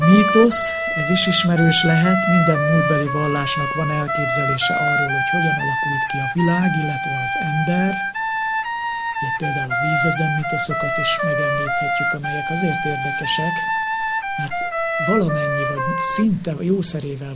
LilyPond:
\new Staff \with { instrumentName = "trumpet" } { \time 4/4 \tempo 4 = 118 d''4 e''2 fis''4 | e''4 d''4 cis''2 | e''4 f''4 g''4 a''4 | g''8 ais''8 g''2. |
a''4 ais''4 a''8 g''8 f''4 | g''8 f''8 e''4 d''4 f''4 | g''2 a''2 | g''8 f''8 e''4 d''4 c''4 | }